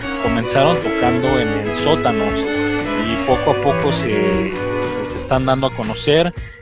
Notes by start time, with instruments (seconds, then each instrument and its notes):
0.00 cello A#3, viola C#4, violin C#5 F#5
0.18 violin E5
0.39 cello B3, viola F#4, violin B4 D5
0.82 cello C#4, viola E4, violin A4 E5
1.20 viola D4, cello D4, violin F#5
1.43 viola C#4
1.62 viola B3, cello E4, violin G#4 E5
2.04 cello A3, viola C#4, violin A4
2.43 cello D4, viola D4, violin F#5
2.84 cello G#3, violin B4 E5
3.06 cello A#3, viola C#4, violin C#5
3.27 cello B3, viola D4, violin D5
3.45 viola F#4, violin B4
3.65 cello E3, viola G4, violin C#5
3.87 viola C#4, violin A#4 D5
3.98 violin G#4 E5
4.08 cello F#3, viola F#4, violin A#4 C#5
4.32 viola E4
4.46 viola D4, violin F#4 B4
4.52 cello B2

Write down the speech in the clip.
comenzaron tocando en, en sótanos y poco a poco se, se, están dando a conocer.